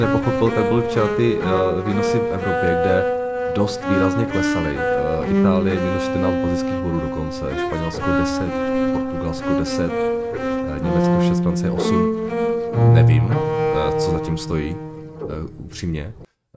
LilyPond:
\new Staff \with { instrumentName = "double bass" } { \time 4/4 \tempo 4 = 126 cis'8 c'8 ais4 gis4 fis4 | ais4 b2. | cis'4 d'4 b4 g4 | c'2.~ c'8. f'16~ |
f'16 dis'8 cis'4 c'2 cis'16~ | cis'16 c'8 ais4 c'4 f4~ f16~ | f8. a4 ais4 ais,4~ ais,16 | dis1 | }